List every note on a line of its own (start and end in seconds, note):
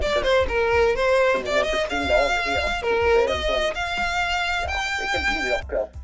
0.01 0.22 D5
0.22 0.46 C5
0.48 0.95 A#4
0.95 1.42 C5
1.45 1.63 D5
1.63 1.87 D#5
1.89 2.82 F5
2.82 3.27 A#4
3.27 3.74 D#5
3.74 4.67 F5
4.67 5.61 G5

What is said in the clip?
måte du må måte svinge av E18. Så det er en sånn Ja, det er ikke en by du akkurat